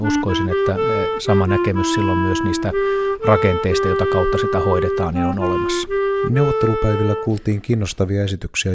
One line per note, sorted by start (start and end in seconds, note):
0.00 0.24 D4
0.25 0.48 E4
0.48 0.72 G4
0.73 1.22 A4
1.24 1.45 G4
1.45 1.69 F4
1.72 2.69 E4
2.69 3.18 G4
3.18 3.67 A4
3.67 5.10 G4
5.10 5.34 C4
5.37 5.86 F4
5.87 6.31 G4
6.31 7.29 A4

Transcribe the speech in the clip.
uskoisin, että sama näkemys silloin myös niistä rakenteista, jota kautta sitä hoidetaan, niin on olemassa. Neuvottelupäivillä kuultiin kiinnostavia esityksiä